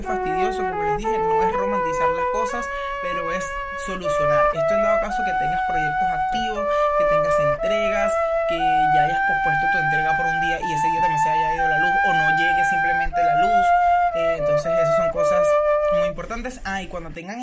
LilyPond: \new Staff \with { instrumentName = "flute" } { \time 4/4 \tempo 4 = 119 fis'4. gis'8 a'4 b'4~ | b'4 cis''2. | d''4 e''4 fis''2~ | fis''4 d''2 e''4~ |
e''4 fis''4 g''2~ | g''4 a''2 g''4~ | g''2 f''2 | e''8 d''8 e''4 d''2 | }